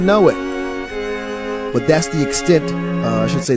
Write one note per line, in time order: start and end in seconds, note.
0.00 0.89 A#3
0.00 0.88 C#4
0.00 0.88 F#4
0.00 1.71 F#5
0.88 1.72 G#3
0.88 1.74 C4
0.88 3.45 G#4
1.72 3.43 C#4
1.72 2.60 C#4
1.72 2.61 F5
2.60 3.45 F3
2.60 3.45 C#5